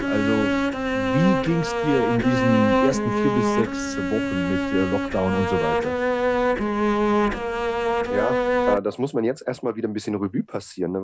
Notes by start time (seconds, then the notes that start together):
0.00 C#4
0.72 C4
1.46 A#3
2.22 C4
2.92 G#3
3.65 C#4
5.12 A#3
5.82 B3
6.58 G#3
7.33 A#3
8.05 B3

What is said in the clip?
Also, wie ging es dir in diesen ersten vier bis sechs Wochen mit äh, Lockdown und so weiter? Ja, äh, das muss man jetzt erstmal wieder ein bisschen Revue passieren, ne?